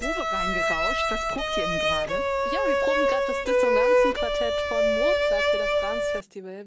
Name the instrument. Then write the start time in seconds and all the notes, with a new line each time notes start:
violin
0.01 E5
1.37 D#5
2.08 C#5
3.45 B4
4.15 D5